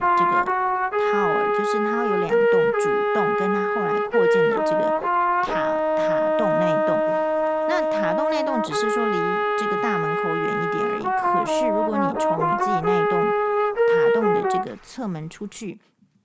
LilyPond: \new Staff \with { instrumentName = "trombone" } { \time 4/4 \tempo 4 = 131 f'4 fis'4 gis'2~ | gis'4 ais'4 gis'2~ | gis'4 ais'4 dis'4 f'4 | dis'1~ |
dis'2. gis'4~ | gis'1 | fis'8 f'8 dis'4 cis'8 dis'8 f'8 fis'8 | gis'2 ais'4 gis'8 fis'8 | }